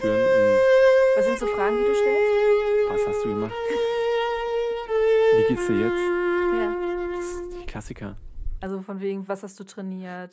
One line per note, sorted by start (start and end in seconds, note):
0.00 1.39 C5
1.39 3.48 G#4
3.49 4.86 A#4
4.86 5.55 A4
5.55 7.64 F4